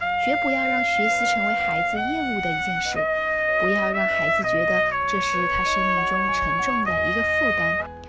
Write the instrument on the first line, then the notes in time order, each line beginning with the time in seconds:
trumpet
0.00 F5
1.95 F#5
2.95 D#5
3.93 E5
4.43 D#5
4.91 C#5
6.85 D#5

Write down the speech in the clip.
绝不要让学习成为孩子厌恶的一件事，不要让孩子觉得这是他生命中沉重的一个负担。